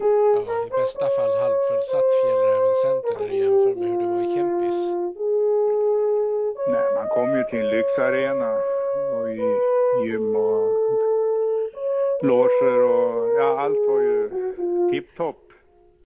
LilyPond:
\new Staff \with { instrumentName = "horn" } { \time 4/4 \tempo 4 = 128 gis'4 ais'8 c''8 cis''2 | c''2~ c''8 ais'16 gis'16 g'4 | f'2. gis'4~ | gis'2 cis''4 dis''4 |
cis''1 | b'4. a'2~ a'8~ | a'4 cis''4 b'2 | ais'4 gis'4. fis'8 f'4 | }